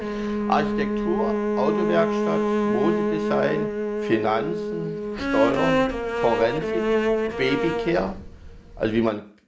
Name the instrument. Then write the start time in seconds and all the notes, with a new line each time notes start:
cello
0.00 G#3
5.19 C#4
5.54 C4
5.90 A#3
6.61 A3
7.30 A#3